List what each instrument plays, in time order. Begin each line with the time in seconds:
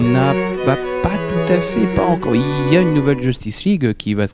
0.00 cello F#3, viola F#4, violin A#4 C#5
0.55 cello B3, violin B4 D#5
0.84 violin C#5
1.11 cello E3, viola G#4
1.67 cello F#3, viola F#4, violin A#4
1.92 viola E4
2.19 cello B2, viola D4, violin F#4 B4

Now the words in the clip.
n'a bah, pas tout à fait, pas encore. Il y a une nouvelle Justice League qui va se